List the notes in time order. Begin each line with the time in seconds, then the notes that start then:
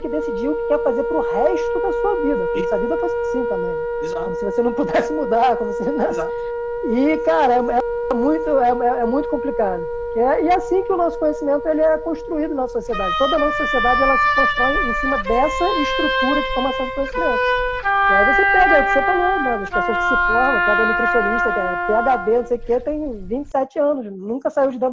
0.00 A#4
12.92 D#5
13.37 D5
15.24 C5
17.13 B4
17.83 G4
19.70 F4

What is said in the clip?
que decidir o que quer fazer para o resto da sua vida. Como e... se a vida fosse assim também, né? Exato. Como se você não pudesse mudar, como se... Né? Exato. E, cara, é, é muito, é, é, muito complicado. É, e é assim que o nosso conhecimento ele é construído na sociedade. Toda a nossa sociedade ela se constrói em cima dessa estrutura de formação de conhecimento. E aí você pega o que você falou, né, das pessoas que se formam, pega nutricionista, que é PHD, não sei o quê, tem 27 anos, nunca saiu de dentro